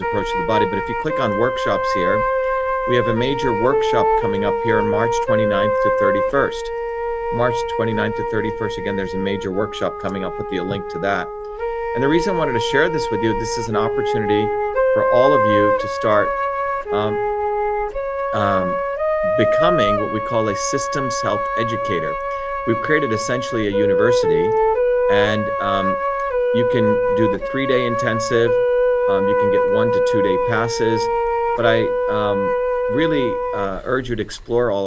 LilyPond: \new Staff \with { instrumentName = "flute" } { \time 4/4 \tempo 4 = 57 ais'4 c''2 ais'8 a'8 | ais'4 c''4 ais'2~ | ais'4 gis'2 ais'4~ | ais'4 gis'4 c''4 cis''4 |
gis'4 cis''4 dis''4 cis''4~ | cis''2~ cis''8 b'8 a'8 b'8 | cis''4 b'4 cis''4 b'4~ | b'4 ais'4 b'2 | }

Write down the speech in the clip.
approach to the body. But if you click on workshops here, we have a major workshop coming up here on March 29th to 31st. March 29th to 31st. Again, there's a major workshop coming. I'll put the link to that. And the reason I wanted to share this with you, this is an opportunity for all of you to start um, um, becoming what we call a systems health educator. We've created essentially a university, and um, you can do the three day intensive. Um, you can get one to two day passes. But I um, really uh, urge you to explore all